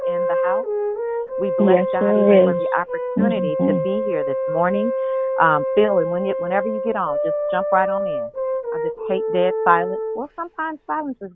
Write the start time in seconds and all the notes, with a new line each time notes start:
0.00 C5
0.64 G#4
0.95 A#4
1.27 C5
2.87 B4
3.19 C5
7.05 D5
8.34 C5
8.63 A#4
8.97 A4